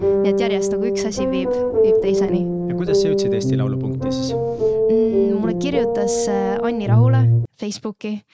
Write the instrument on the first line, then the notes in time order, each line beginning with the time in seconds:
tuba
0.00 G3
1.16 C4
1.44 B3
1.72 A3
2.01 G3
2.28 F3
2.86 G3
3.42 C3
4.00 C4
4.29 A#3
4.58 A3
5.11 G3
5.43 F3
5.72 A#3
6.85 A#2